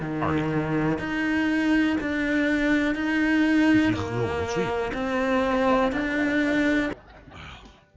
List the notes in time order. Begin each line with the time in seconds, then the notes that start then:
0.00 D#3
0.98 D#4
2.00 D4
2.95 D#4
3.93 A#3
4.93 C4
5.92 D4